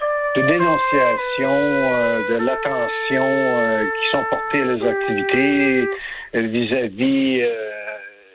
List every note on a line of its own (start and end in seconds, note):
0.00 0.59 D5
0.59 1.17 C5
1.17 2.37 B4
2.38 4.78 A4
4.80 6.00 G4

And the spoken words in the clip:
de dénonciation euh, de l'attention euh, qui sont portées à leurs activités euh, vis-à-vis euh,